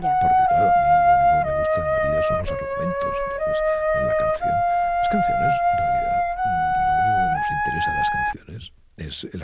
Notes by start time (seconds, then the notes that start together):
0.00 F#5
0.46 F5
1.43 D#5
2.45 C#5
3.38 D#5
4.39 F5
6.36 F#5
7.34 G#5